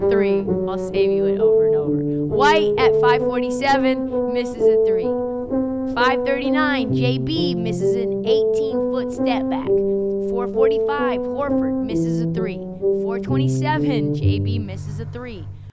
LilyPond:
\new Staff \with { instrumentName = "tuba" } { \time 4/4 \tempo 4 = 131 g4 fis4 g4 a4 | d4 gis4 a4 b4 | c'4 b4 a4 b4 | c'4 b4 c'4 c4 |
f4 g4 a4 b4 | c'4 g2 a4 | b4 c'4 e4 fis4 | g4 c4 d4 g,4 | }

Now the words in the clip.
three. I'll save you it over and over. White at 547 misses a three. 539, JB misses an 18 foot step back. 445, Horford misses a three. 427, JB misses a three.